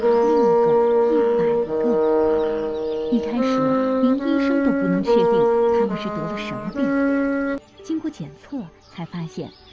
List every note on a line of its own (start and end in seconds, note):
0.00 1.66 A#3
1.66 3.35 D#3
3.35 4.17 C4
4.17 5.01 C#4
5.05 5.88 A#3
5.88 6.72 G#3
6.73 7.57 C#4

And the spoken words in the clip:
六个、一百个。一开始，连医生都不能确定他们是得了什么病。经过检测，才发现。